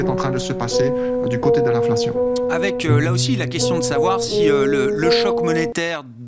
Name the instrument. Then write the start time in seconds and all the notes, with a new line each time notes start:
tuba
0.00 F#3
0.70 B3
1.42 A#3
2.13 B3
2.87 B2
3.58 B3
3.93 A#3
4.30 G#3
5.02 A#3